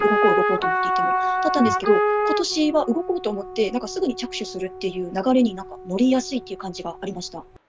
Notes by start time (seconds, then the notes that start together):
0.00 G#4
0.61 F#4
1.83 G#4
2.42 F#4